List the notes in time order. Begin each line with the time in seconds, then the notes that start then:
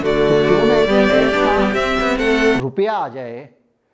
0.00 D3 A3 F#4 D5
0.87 G3 B3 G4
1.09 A3 C4
1.32 B3 D4
1.53 G3 B3
1.74 C4 E5
2.00 B3
2.17 A3 A4 F#5